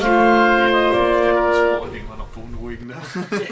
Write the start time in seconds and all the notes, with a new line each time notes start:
0.00 A3 F4 C5 F5
0.71 D#5
0.92 A#3 D5
1.34 A#4